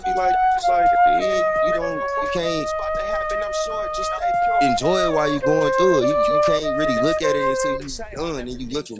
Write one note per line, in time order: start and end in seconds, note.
0.00 0.60 F#5
0.61 1.19 F5
1.19 1.79 D#5
1.80 2.40 C#5
2.41 4.19 D#5
4.19 4.79 F5
4.80 5.09 D#5
5.09 5.39 C#5
5.41 6.00 C5
6.00 6.60 D5
6.61 7.21 D#5
7.21 7.81 C5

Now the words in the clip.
be like, it's like at the end, you, you don't, you can't enjoy it while you're going through it. You, you can't really look at it until you done and you looking